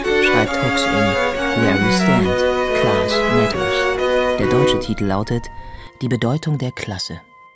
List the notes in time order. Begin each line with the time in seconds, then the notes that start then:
0.00 F#4 A4 F#5
0.08 D4
0.25 B4
0.44 C#4 G#4 C#5 F5
1.13 B3
1.35 A#3 C#4 F#5
1.56 G#3
1.79 F#3 F#4 B4
1.98 A#4 E5
2.23 B3 B4 D#5
2.68 A3
3.07 G#3 G#4 E5
3.52 A#3 F#4 C#5 F#5
3.96 B3 B4 D#5
4.38 B2 D#4 F#4 B4